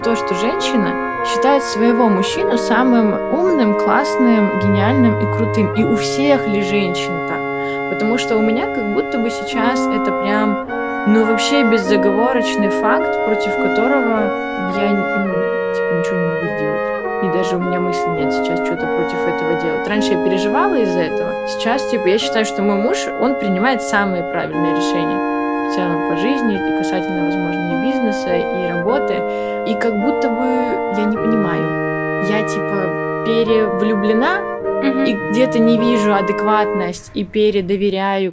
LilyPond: <<
  \new Staff \with { instrumentName = "trumpet" } { \time 4/4 \tempo 4 = 52 cis''2. c''4~ | c''4 f''2.~ | f''4~ f''16 fis''8 f''8 dis''4 f''8.~ | f''16 fis''8 f''8 dis''2 f''8.~ |
f''16 fis''4 gis''2 f''8.~ | f''4~ f''16 gis''4.~ gis''16 g''4~ | g''4 f''2 dis''4~ | dis''4 d''4 dis''4 c''4 | }
  \new Staff \with { instrumentName = "horn" } { \time 4/4 gis'4 ais'2 gis'4~ | gis'1~ | gis'4~ gis'16 ais'4. gis'4~ gis'16~ | gis'16 cis''2 c''8 ais'8 gis'8.~ |
gis'16 ais'4 gis'4 c''4 cis''8.~ | cis''4~ cis''16 ais'2~ ais'8. | c''2 ais'2~ | ais'2.~ ais'8 gis'8 | }
  \new Staff \with { instrumentName = "trombone" } { \time 4/4 f'2 dis'2~ | dis'4 cis'2.~ | cis'16 c'4 cis'4 dis'4.~ dis'16~ | dis'16 cis'4 ais'4 gis'8 fis'8 f'8 dis'16~ |
dis'16 cis'4 dis'4 gis'4.~ gis'16~ | gis'4~ gis'16 f'4.~ f'16 dis'4~ | dis'2 d'4 g'4~ | g'4 f'4 dis'2 | }
  \new Staff \with { instrumentName = "tuba" } { \time 4/4 cis'8 c'8 ais8 gis8 g4 gis4 | gis,4 cis2~ cis16 cis'8.~ | cis'16 c'4 ais4 c'4 cis'8 c'16~ | c'16 ais8 gis8 fis4 gis4 cis'8 c'16~ |
c'16 ais4 c'4 gis4 cis'8.~ | cis'4~ cis'16 d'4.~ d'16 dis'8 d'8 | c'8 ais8 gis4 ais4 dis4~ | dis4 ais8 gis8 g8 dis8 gis4 | }
>>